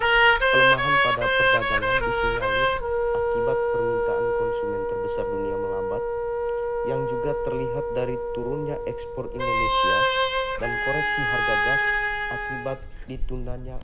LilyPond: \new Staff \with { instrumentName = "oboe" } { \time 4/4 \tempo 4 = 150 ais'4 c''4 cis''4 c''4 | cis''8 c''8 ais'4 c''4 ais'4~ | ais'1~ | ais'1~ |
ais'1~ | ais'2.~ ais'8 c''8~ | c''2~ c''8 gis'4.~ | gis'1 | }